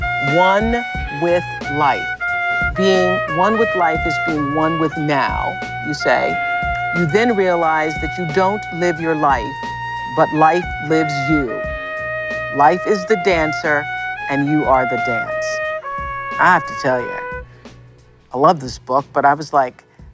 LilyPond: \new Staff \with { instrumentName = "trumpet" } { \time 4/4 \tempo 4 = 110 f''4 fis''4 gis''4 fis''4 | f''4 dis''4 cis''8 dis''8 f''4 | cis''4 fis''2 f''4~ | f''4 fis''2.~ |
fis''8 gis''8 ais''2 gis''8 fis''8 | f''4 dis''2. | f''4 fis''4 gis''8 fis''8 f''4 | dis''4 cis''2 b'4 | }